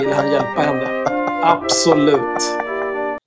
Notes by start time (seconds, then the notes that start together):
0.00 G3 G4 D5 A#5
0.53 C4 C5 D#5
1.05 D4 F4 F5
1.35 B4
1.60 E4 G4 C5 E5
1.89 F4
2.14 A#3 D4 F4 D5
2.66 E4 G4
2.92 D4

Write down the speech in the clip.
ville han hjälpa henne. Absolut.